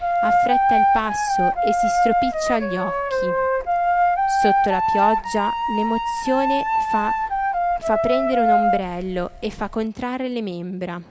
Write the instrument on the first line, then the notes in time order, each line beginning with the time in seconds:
flute
0.00 F5
0.47 G5
1.04 G#5
1.28 G5
1.55 F5
2.32 D#5
2.59 C#5
3.10 C5
3.65 F5
4.15 G5
4.68 A5
5.23 A#5
6.23 A5
7.29 G5
7.53 F5
7.81 E5
8.31 F5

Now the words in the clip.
affretta il passo e si stropiccia gli occhi. Sotto la pioggia l'emozione fa, fa prendere un ombrello e fa contrarre le membra.